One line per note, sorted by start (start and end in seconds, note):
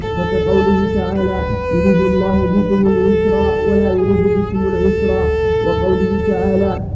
0.01 1.14 A4
1.15 2.83 B4
2.83 3.96 A4
3.96 4.52 G#4
4.52 6.78 A4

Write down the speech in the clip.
فكقوله تعالى يريد الله بكم اليسر ولا يريد بكم العسر. وقوله تعالى